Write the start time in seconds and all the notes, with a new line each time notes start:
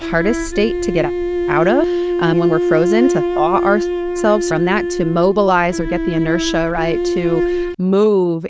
0.00 E4
0.51 F4
5.70 E4
6.75 F4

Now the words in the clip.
hardest state to get out of um, when we're frozen to thaw ourselves from that to mobilize or get the inertia right to move